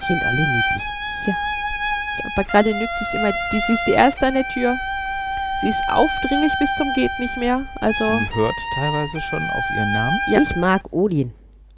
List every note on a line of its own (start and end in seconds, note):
0.00 0.78 G5
0.78 2.45 G#5
2.48 4.15 F5
4.16 7.87 G5
7.87 8.29 G#5
8.30 9.14 A#5
9.14 10.81 G5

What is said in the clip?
Die sind alle niedlich. Ja. Aber gerade Nyx ist immer, die, sie ist die erste an der Tür. Sie ist aufdringlich bis zum geht nicht mehr. Also Sie hört teilweise schon auf ihren Namen. Ja. Ich mag Odin.